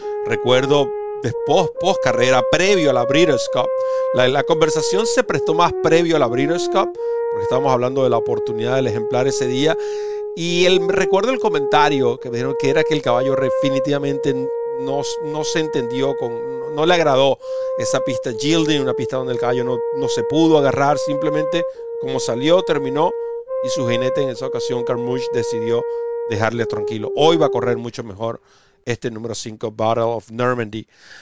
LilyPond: \new Staff \with { instrumentName = "horn" } { \time 4/4 \tempo 4 = 69 gis'4. ais'8 c''4 cis''4 | c''4 ais'4 gis'8 fis'8 f'4 | ais'4 gis'2. | g'4 gis'4 ais'4 c''4 |
ais'1 | c''4 a'4 ais'2 | c''4 ais'2 c''4 | ais'2~ ais'8 gis'8 g'4 | }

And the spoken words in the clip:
Recuerdo después, post carrera, previo a la Breeders' Cup. La, conversación se prestó más previo a la Breeders' Cup, porque estábamos hablando de la oportunidad del ejemplar ese día. Y el, recuerdo el comentario que me dijeron que era que el caballo definitivamente no, no se entendió, con, no, le agradó esa pista yielding, una pista donde el caballo no, no se pudo agarrar, simplemente como salió, terminó y su jinete en esa ocasión, Carmouche, decidió dejarle tranquilo. Hoy va a correr mucho mejor este número 5, Battle of Normandy.